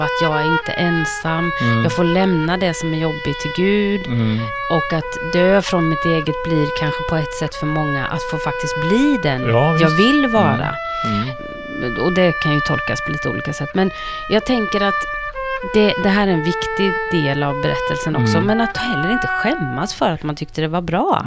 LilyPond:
\new Staff \with { instrumentName = "oboe" } { \time 4/4 \tempo 4 = 96 b'8 ais'8 gis'4 cis''4 b'8 ais'8 | b'2. cis''4 | b'4 cis''4 b'2 | cis''4 b'2 d''4~ |
d''4 e''4 d''2~ | d''2 dis''4 d''4~ | d''8 c''8 b'4 a'2 | b'4 a'8 g'8 fis'2 | }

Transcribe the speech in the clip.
att jag är inte ensam, Mm. jag får lämna det som är jobbigt till Gud. Mm. Och att dö från mitt eget blir kanske på ett sätt för många att få faktiskt bli den Ja, jag vill vara. Mm. Och det kan ju tolkas på lite olika sätt. Men jag tänker att det, det här är en viktig del av berättelsen också. Mm. Men att heller inte skämmas för att man tyckte det var bra.